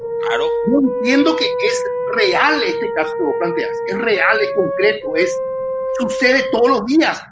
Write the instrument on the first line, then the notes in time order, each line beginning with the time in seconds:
horn
0.00 A#4
0.83 B4
2.47 A#4
4.12 C#5
5.00 C5